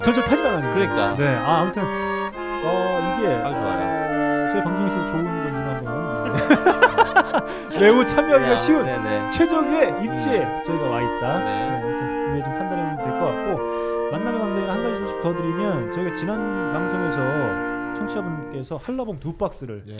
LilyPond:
<<
  \new Staff \with { instrumentName = "flute" } { \time 4/4 \tempo 4 = 103 f''4 g''4 gis''4 ais''4 | gis''4 g''8 f''8 g''4 f''4 | e''2 d''2~ | d''4~ d''16 g''2~ g''8.~ |
g''16 f''4 g''4 ais''4 g''8.~ | g''16 gis''4 g''4 f''8 dis''8 d''8.~ | d''16 dis''4 d''8 c''2~ c''16 | ais'1 | }
  \new Staff \with { instrumentName = "oboe" } { \time 4/4 cis''8 c''8 ais'4 dis''4 cis''4 | c''2 ais'8 a'4. | ais'4 a'8 g'8 f'2~ | f'4~ f'16 d''2 c''8.~ |
c''8. ais'2.~ ais'16~ | ais'2~ ais'16 c''4 ais'8.~ | ais'2.~ ais'16 a'8. | f'1 | }
  \new Staff \with { instrumentName = "clarinet" } { \time 4/4 ais'8 gis'8 g'8 f'8 dis'8 f'8 g'4 | f'4 dis'4 e'4 d'4~ | d'4 cis'4 a2~ | a4~ a16 d'4 g'8 f'8 dis'8.~ |
dis'16 f'4 dis'4 f'4 dis'8.~ | dis'16 d'4 dis'8 d'8 c'4 f'8.~ | f'16 dis'8 f'8 g'4 f'4~ f'16 dis'8 | d'1 | }
  \new Staff \with { instrumentName = "bassoon" } { \time 4/4 ais4 dis'8 d'8 c'4 g4 | gis8 ais8 c'4 cis'4 d'4 | g4 a4 d2~ | d4~ d16 ais4 b4 c'8.~ |
c'16 d'4 dis'4 d'4 c'8.~ | c'16 ais4 dis'4 a4 ais8.~ | ais16 g4 f8 dis8 f4.~ f16 | ais,1 | }
>>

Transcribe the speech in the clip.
전철 타지도 않았는데. 그러니까. 네. 아 아무튼 어 이게 아주 좋아요. 어, 저희 방송에 있어서 좋은 건지는 한번 이후에 매우 참여하기가 네, 쉬운 네네. 최적의 입지에 저희가 와 있다. 네. 네. 아무튼 이후에 좀 판단해 보면 될 것 같고 만남의 광장이나 한 가지 소식 더 드리면 저희가 지난 방송에서 청취자분께서 한라봉 두 박스를 예.